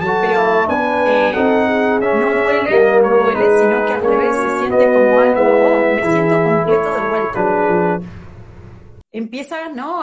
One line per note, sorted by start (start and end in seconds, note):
0.00 0.67 F#3
0.00 0.36 F#4
0.00 0.68 A4
0.00 0.67 A5
0.36 0.66 E4
0.66 1.35 B3
0.66 1.33 D4
0.66 1.33 B4
0.66 1.33 G#5
1.33 2.00 C4
1.33 2.01 D#4
1.33 1.66 A4
1.33 1.99 F#5
1.66 2.66 G#4
2.00 2.66 C#4
2.00 2.69 C#4
2.00 2.66 E5
2.66 3.35 G3
2.66 3.32 A#3
2.66 3.33 A#4
2.66 2.99 D#5
3.03 3.34 C#5
3.32 4.00 G#3
3.32 3.99 D#4
3.32 4.33 G#4
3.32 4.01 B4
4.00 4.67 A#3
4.00 4.67 C#4
4.00 4.69 C#5
4.36 5.35 F#4
4.67 6.00 B3
4.67 5.35 B3
4.67 5.35 D#5
5.35 6.02 G#3
5.35 5.99 E4
5.35 6.68 E5
5.99 6.64 E3
5.99 7.34 E4
5.99 6.66 G#4
6.64 7.31 A3
6.64 7.33 A4
6.64 7.34 C#5
7.34 7.68 F#3
7.34 8.00 D4
7.34 8.01 G#4
7.34 8.01 B4
7.68 8.01 F3